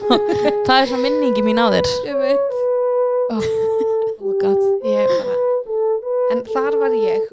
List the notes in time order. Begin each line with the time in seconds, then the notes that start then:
0.00 G#4
0.84 B4
2.09 C#5
2.49 B4
3.33 A4
4.20 G4
4.80 C5
5.22 B4
5.66 A4
6.02 B4
6.46 A4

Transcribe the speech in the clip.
Það er svona minningi mín á þér. Ég veit. Oh, oh god. Ég bara en þar var ég